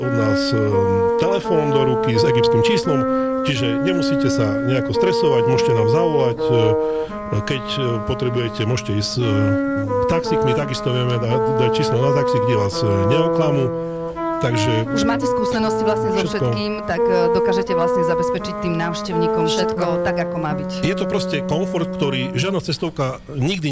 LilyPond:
\new Staff \with { instrumentName = "bassoon" } { \time 4/4 \tempo 4 = 85 cis'4 ais4 a4 ais4 | c'4 cis'2 ais4~ | ais4 dis4 gis2~ | gis4 cis'4 b8 a8 gis4 |
a4 b4 e2 | e'8 dis'8 cis'8 b8 a4 gis4 | ais4 b4 gis4 a4 | f4 fis2. | }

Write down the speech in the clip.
od nás um, telefón do ruky s egyptským číslom, čiže nemusíte sa nejako stresovať, môžete nám zavolať, e, keď e, potrebujete, môžete ísť e, taxikmi, takisto vieme da- dať číslo na taxi, kde vás e, neoklamú. Takže Už máte skúsenosti vlastne so Všetko. všetkým, tak e, dokážete vlastne zabezpečiť tým návštevníkom všetko, Všetko. tak, ako má byť. je to proste komfort, ktorý žiadna cestovka nikdy